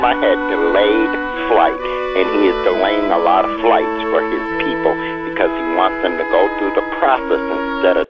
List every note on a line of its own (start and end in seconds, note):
0.00 2.22 B3
0.00 1.32 D4
0.00 1.78 F#4
0.00 1.36 B4
1.32 1.77 E4
1.32 1.79 C#5
1.78 2.67 F#4
1.78 3.57 B4
1.78 2.68 D5
2.22 2.66 A3
2.69 3.56 G#3
2.69 8.04 E4
2.69 3.13 E5
3.13 3.57 D5
3.56 4.45 A3
3.56 5.36 A4
3.56 4.46 C#5
4.49 5.38 E3
4.49 7.16 B4
5.36 6.27 E4
5.36 7.15 G#4
6.27 7.16 D#4
7.15 8.04 C#4
7.15 8.04 A#4
7.15 8.04 C#5